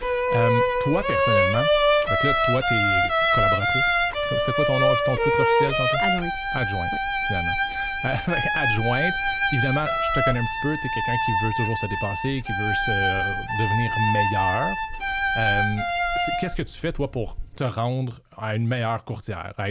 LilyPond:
\new Staff \with { instrumentName = "violin" } { \time 4/4 \tempo 4 = 116 b'2 cis''4 d''4 | e''4 f''4 e''4 f''4 | d''2 ais'4 dis''8 f''8 | g''1 |
gis''4 g''2 e''4 | a''1 | g''2 a''2~ | a''4 g''4. f''4. | }